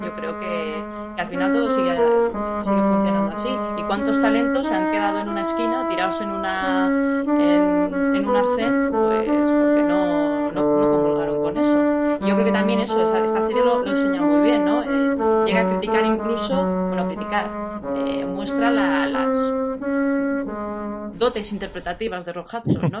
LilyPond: \new Staff \with { instrumentName = "bassoon" } { \time 4/4 \tempo 4 = 91 gis2 cis'8 c'8 ais8 gis8 | g4 gis4 cis'4 dis'4 | e'2 cis'4 d'4 | cis'8 b8 cis'8 a8 d'2 |
d4. d'4 g4 a8~ | a8 b8 cis'8 d'4 cis'8 a8 fis8 | a8 gis8 fis4 gis4 cis4 | cis'4 c'4 cis'4 gis4 | }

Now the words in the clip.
Yo creo que, que, al final todo sigue, sigue funcionando así. ¿Y cuántos talentos se han quedado en una esquina o tirados en una en, en un arcén? Pues porque no, no, no, comulgaron con eso. Y yo creo que también eso, esta serie lo, enseña muy bien, ¿no? Eh, llega a criticar incluso, bueno, criticar, eh, muestra la, las dotes interpretativas de Rock Hudson, ¿no?